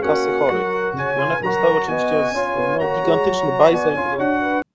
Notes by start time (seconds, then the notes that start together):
0.00 A#3 C#4 F#4 F#5
0.47 F#3 F#4 A#4
0.92 C#3 C#5 G#5
1.17 F4
1.31 B4
1.41 F#3 F#4 A#4 A#5
1.86 B3 D#5 G#5
2.31 C#4 F4 C#5
2.56 B3
2.79 A#3 F#4 A#5
3.03 G#3
3.25 F#3
3.70 B3 D5 G#5
3.92 C#4 F4 C#5
4.18 D4 F#4 F#5
4.41 B4